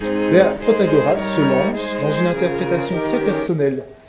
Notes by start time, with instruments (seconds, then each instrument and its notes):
0.00 cello G#2, horn C4, violin D#4 G#4
0.56 cello G#3, horn D#4, violin G#4 C5
1.15 cello G3, violin A#4 C#5
1.73 cello G#3, violin G#4 C5
2.32 cello C#3, horn F4, violin A#4
2.90 cello D#3, horn D#4, violin G4
3.18 horn C#4